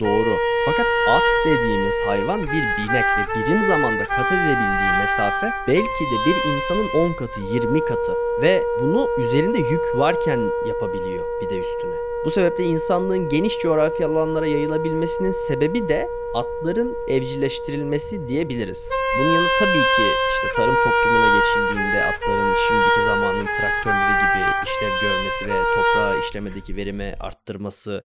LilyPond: \new Staff \with { instrumentName = "oboe" } { \time 4/4 \tempo 4 = 73 ais'2. gis'8 g'8 | a'4 g'2 c''4~ | c''4 ais'2.~ | ais'1~ |
ais'1~ | ais'2. c''4~ | c''4 ais'4. gis'8 ais'4~ | ais'8 gis'8 g'4 c''4 ais'4 | }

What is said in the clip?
doğru. Fakat at dediğimiz hayvan bir binek ve birim zamanda kat edebildiği mesafe belki de bir insanın 10 katı 20 katı ve bunu üzerinde yük varken yapabiliyor bir de üstüne. Bu sebeple insanlığın geniş coğrafi alanlara yayılabilmesinin sebebi de atların evcilleştirilmesi diyebiliriz. Bunun yanında tabii ki işte tarım toplumuna geçildiğinde atların şimdiki zamanın traktörleri gibi işlev görmesi ve toprağı işlemedeki verimi arttırması